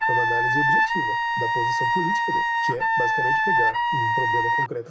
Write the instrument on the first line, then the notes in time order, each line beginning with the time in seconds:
trumpet
0.00 A5
0.87 A#5
2.79 A5
3.73 A#5